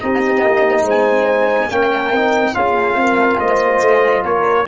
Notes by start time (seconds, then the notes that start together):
0.00 C4 D#4 G4 D#5
0.43 A#3
0.82 G#3 C5
0.89 G#5
1.68 A#3 C#4 A#4 G5
2.11 C4 D#4
2.54 C#4 F4 G#4 F5
2.95 C4 A#4
3.39 A#3 C5 D#5
3.81 A3
4.23 A#3 A#4 C#5